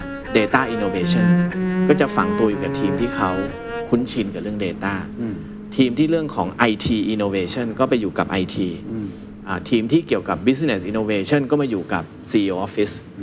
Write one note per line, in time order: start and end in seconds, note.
0.00 0.25 C#4
0.26 0.51 C4
0.51 1.00 A#3
1.00 1.50 F3
1.51 2.01 F#3
2.02 2.51 G#3
2.51 3.00 C#3
3.00 3.50 C#4
3.50 3.99 A#3
3.99 10.99 G#3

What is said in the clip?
Data Innovation ก็จะฝังตัวอยู่กับทีมที่เขา คุ้นชินกับเรื่อง Data ทีมที่เรื่องของ IT Innovation ก็ไปอยู่กับ IT อ่าทีมที่เกี่ยวกับ Business Innovation ก็มาอยู่กับ CEO Office